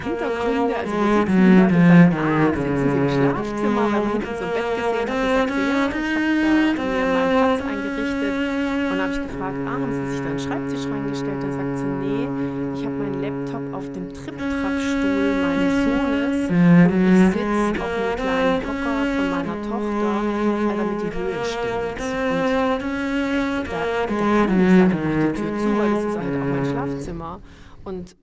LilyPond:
\new Staff \with { instrumentName = "cello" } { \time 4/4 \tempo 4 = 71 ais4 gis8 fis8 f8 dis8 cis4 | gis4 ais4 c'8 cis'8 dis'4 | c'4 cis'2 cis4~ | cis1~ |
cis4 cis'2~ cis'8 f8 | fis8 gis8 ais8 c'8 cis'4 gis4~ | gis4 ais4 c'4 cis'4 | ais8 gis8 fis8 dis8 gis4 cis4 | }